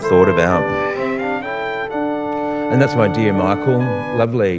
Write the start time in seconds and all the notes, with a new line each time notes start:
0.00 A3 E4 A4 C5
0.48 B3 D4 G4 D5
0.94 C4 E5
1.18 D4 F5
1.40 C#4 E4 A4 G5
1.89 D4 F#5
2.83 D3
3.33 D4
3.78 B3 B4 G#5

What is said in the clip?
thought about. And that's my dear Michael. Lovely.